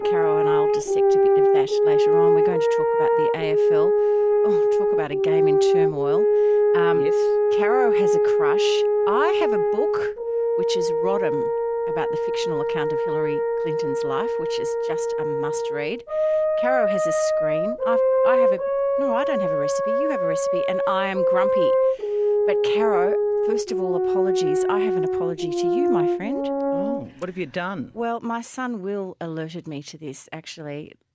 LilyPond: \new Staff \with { instrumentName = "horn" } { \time 4/4 \tempo 4 = 71 gis'4 g'4 gis'4 ais'4 | gis'2 g'4 gis'4~ | gis'1 | ais'1~ |
ais'2. dis''4~ | dis''4 c''4 cis''2~ | cis''4 c''4 gis'2 | fis'2 f'4 cis'4 | }